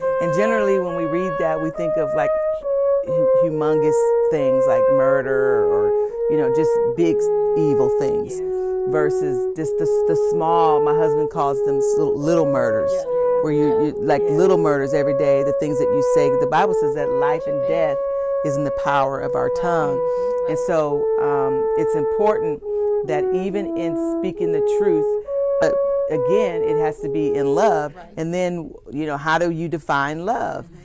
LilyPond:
\new Staff \with { instrumentName = "horn" } { \time 4/4 \tempo 4 = 69 c''4 cis''4 dis''4 cis''8 c''8 | ais'4 c''4 gis'4 ais'4 | gis'4. fis'4. gis'4 | a'4 gis'4 cis''4 b'8 a'8 |
gis'4 cis''4 b'4 a'8 b'8 | cis''2 b'2 | a'2 gis'8 fis'8 e'4 | gis'4 cis''4 b'8 a'8 gis'4 | }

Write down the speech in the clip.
And generally, when we read that, we think of like hu- humongous things like murder or, you know, just big mm-hmm. evil things. Versus just the, the small, my husband calls them s- little, little murders, where you, you like little murders every day, the things that you say. The Bible says that life and death is in the power of our tongue. And so um, it's important that even in speaking the truth, uh, again, it has to be in love. And then, you know, how do you define love?